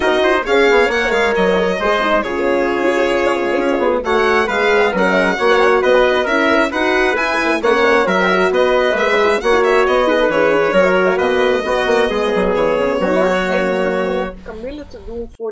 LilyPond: <<
  \new Staff \with { instrumentName = "violin" } { \time 4/4 \tempo 4 = 134 dis''4 f''4 fis''8 f''8 dis''4~ | dis''4 cis''2.~ | cis''4 fis''4 f''4 fis''4~ | fis''4 dis''4 e''4 fis''4 |
gis''4 fis''4 e''4 dis''4 | e''4 fis''8 e''8 dis''4 cis''4~ | cis''4 dis''2. | cis''1 | }
  \new Staff \with { instrumentName = "trumpet" } { \time 4/4 ais'8 c''8 cis''2. | c''4 gis'2.~ | gis'4 cis''4 b'4 ais'4 | cis''4 b'4 ais'4 b'4~ |
b'4 cis''4 ais'4 b'4~ | b'4 cis''4. b'4. | ais'4 b'4 fis'4 gis'4~ | gis'4 fis'2. | }
  \new Staff \with { instrumentName = "horn" } { \time 4/4 fis'4 gis'4 ais'2 | gis'8 dis'8 f'2.~ | f'4 fis'4 gis'4 cis'4 | fis'2 e'4 fis'4 |
e'4 cis'4 fis'2 | gis'4 fis'4. gis'16 a'16 gis'4 | fis'2 b2~ | b2 ais2 | }
  \new Staff \with { instrumentName = "bassoon" } { \time 4/4 dis'4 cis'8 b8 ais8 gis8 fis4 | gis4 cis2. | cis'8 b8 a4 gis4 fis4 | ais4 b4 cis'4 dis'4 |
e'4 ais4 fis4 b4 | gis4 ais4 b4 e4 | fis4 b,4 b8 ais8 gis8 fis8 | e8 cis8 fis2. | }
>>